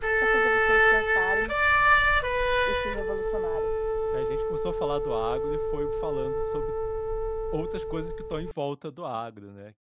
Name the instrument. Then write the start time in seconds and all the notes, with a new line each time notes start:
oboe
0.02 A4
1.48 D5
2.23 B4
2.96 A4